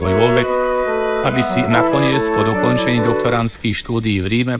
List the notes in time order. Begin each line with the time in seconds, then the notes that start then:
0.00 A#3 F#4 C#5 E5
0.42 B3 B4 D#5
0.85 A3
1.27 G#3 B3 E5
1.48 F#3
1.69 E3 E4 A4
1.91 G#4 D5
2.10 A3 A4 C#5
2.51 F#3 D4 D5
2.74 E4
2.94 D3 F#4 B4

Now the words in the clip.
vo aby si nakoniec po dokončení doktorantských štúdií v Ríme